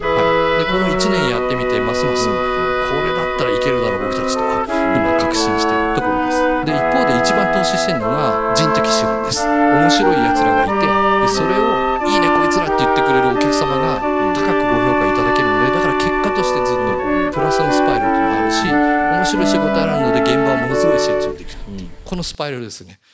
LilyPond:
<<
  \new Staff \with { instrumentName = "flute" } { \time 4/4 \tempo 4 = 90 e''2 dis''2~ | dis''2. e''4 | fis''2 e''2 | c''2 f''4 g''4 |
ais''4 a''2 g''4 | a''1~ | a''2 g''2 | fis''4 e''2 d''4 | }
  \new Staff \with { instrumentName = "oboe" } { \time 4/4 b'4. ais'8 b'2~ | b'2~ b'8 a'8 gis'4 | cis''4 b'4 gis'2 | e'2 a'4 ais'8 c''8 |
d''4 dis''4 d''4 ais'4 | dis''4 d''2.~ | d''4. cis''8 b'4 a'4~ | a'4 b'4 a'2 | }
  \new Staff \with { instrumentName = "clarinet" } { \time 4/4 gis'4 fis'2.~ | fis'2. e'4~ | e'4 dis'4 b2 | a2 d'2 |
g'2 f'4 g'4~ | g'4 fis'8 g'8 fis'2~ | fis'2 g'8 fis'8 e'4 | d'4. cis'16 b16 cis'4 fis'4 | }
  \new Staff \with { instrumentName = "bassoon" } { \time 4/4 e4 fis4 b,2~ | b,4 b4 c'4 cis'8 b8 | a4 b4 e2 | a2 d'4 ais8 a8 |
g4 c'4 d'4 dis'4 | d'8 c'8 d'2.~ | d'8 b4 d'8 e'8 d'8 cis'8 a8 | d'4 g4 a4 d4 | }
>>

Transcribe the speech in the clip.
はい。で、この1年やってみて、ますます、これだったらいけるだろう僕たちと、今確信しているところです。で、一方で一番投資してるのが人的資本です。面白い奴らがいて、で、それを、いいねこいつらって言ってくれるお客様が高くご評価いただけるので、だから結果としてずっとこう、プラスのスパイラルというのもあるし、面白い仕事があるので現場はものすごい集中できるっていう、このスパイラルですね。